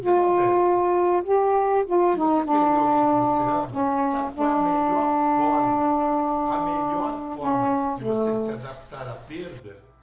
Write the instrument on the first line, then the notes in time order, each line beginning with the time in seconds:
saxophone
0.00 F4
1.23 G4
1.86 F4
2.16 D#4
2.44 D4
3.69 C#4
4.32 D4
7.37 C#4
7.98 A3